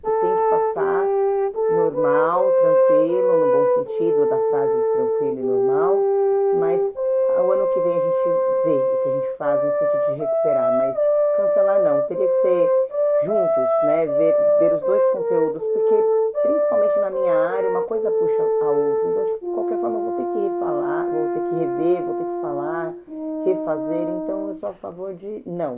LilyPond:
\new Staff \with { instrumentName = "horn" } { \time 4/4 \tempo 4 = 78 a'4 g'4 a'8 b'8 c''4 | b'4 a'2 g'4~ | g'4 c''2.~ | c''16 d''4 e''4 d''4. c''16~ |
c''8. d''8 e''4 d''4 c''8 ais'16~ | ais'16 a'4 d''4 c''8 ais'8 a'8.~ | a'4~ a'16 f'2~ f'8.~ | f'2 dis'2 | }